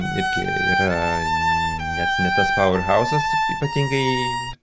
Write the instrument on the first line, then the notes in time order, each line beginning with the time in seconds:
violin
0.00 F#5
0.45 G5
0.89 A5
1.79 G5
2.73 A5
3.62 A#5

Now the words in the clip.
irgi yra net ne tas powerhouse'as, ypatingai